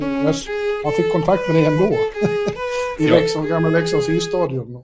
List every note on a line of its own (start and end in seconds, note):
0.00 0.41 C#4
0.46 0.84 G#4
0.84 1.27 A4
1.29 1.90 B4
1.90 2.11 A4
2.14 2.55 G#4
2.55 2.97 B4
2.99 3.41 A4
3.42 4.47 G#4